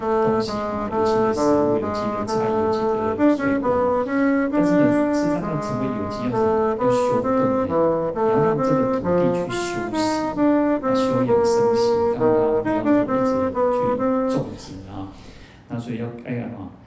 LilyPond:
\new Staff \with { instrumentName = "bassoon" } { \time 4/4 \tempo 4 = 133 a4 gis4 a4 d4 | gis4 a2 d'8 cis'8 | b4 cis'4 d'2 | gis2 a4 b4 |
c'4 e4 a4 c'4 | f4 f'4 dis'4 d'4 | c'4 ais2 dis4 | dis'8 d'8 c'4 b4 c'4 | }